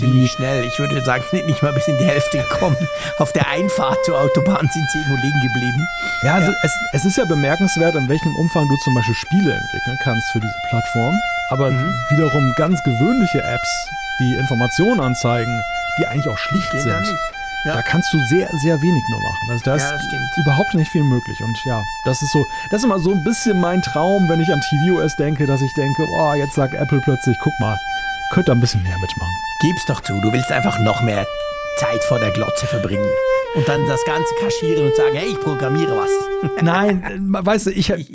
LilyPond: \new Staff \with { instrumentName = "violin" } { \time 4/4 \tempo 4 = 52 dis''4 d''2 c''4 | g''4 f''4 g''4 a''4 | g''4 f''4 e''4 f''4 | g''4 f''4 e''4 g''4 |
a''4 g''4 a''2 | g''2 a''4 g''4~ | g''4 a''4 f''4 d''4~ | d''8 c''8 ais'4 a'8 g'4. | }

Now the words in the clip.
Ziemlich schnell. Ich würde sagen, sind nicht mal bis in die Hälfte gekommen. auf der Einfahrt zur Autobahn sind sie irgendwo liegen geblieben. Ja, also ja. Es, es ist ja bemerkenswert, in welchem Umfang du zum Beispiel Spiele entwickeln kannst für diese Plattform. Aber mhm. wiederum ganz gewöhnliche Apps, die Informationen anzeigen, die eigentlich auch schlicht Gehen sind. Da nicht. Ja. Da kannst du sehr, sehr wenig nur machen. Also da ist ja, überhaupt nicht viel möglich. Und ja, das ist so, das ist immer so ein bisschen mein Traum, wenn ich an tvOS denke, dass ich denke, oh, jetzt sagt Apple plötzlich, guck mal, könnte da ein bisschen mehr mitmachen. Gib's doch zu, du willst einfach noch mehr Zeit vor der Glotze verbringen und dann das Ganze kaschieren und sagen, hey, ich programmiere was. Nein, weißt du, ich,